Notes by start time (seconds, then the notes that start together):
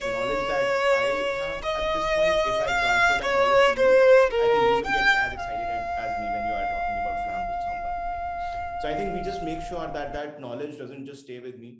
0.00 C#5
1.62 D#5
2.67 F5
3.22 C#5
3.76 C5
4.30 A#4
4.83 G5
5.36 F5